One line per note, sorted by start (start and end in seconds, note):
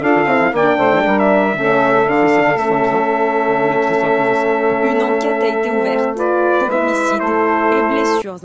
0.00 0.25 D4
0.00 0.27 F4
0.00 0.51 A4
0.00 0.54 F5
0.25 0.51 C4
0.25 0.53 E4
0.52 0.76 A#3
0.52 1.54 D4
0.52 0.77 D5
0.52 1.19 G5
0.76 1.02 A3
0.76 1.02 C5
1.06 1.57 G3
1.06 1.57 A#4
1.19 2.09 E5
1.54 2.07 A3
1.54 2.06 C#4
1.54 6.16 A4
2.07 2.56 D3
2.07 2.58 D4
2.07 2.57 F5
2.56 6.66 A3
2.56 5.65 C#4
2.56 6.16 E5
5.68 6.15 C4
6.15 6.66 F4
6.15 7.19 B4
6.15 6.69 D5
6.67 7.18 G#3
6.67 8.22 E4
6.67 7.19 E5
7.19 8.22 A3
7.19 8.22 A4
7.19 8.22 C5